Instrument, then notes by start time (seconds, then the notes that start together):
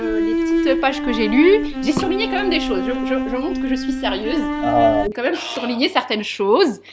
viola
0.00 E4
0.88 D4
1.72 C4
4.24 D4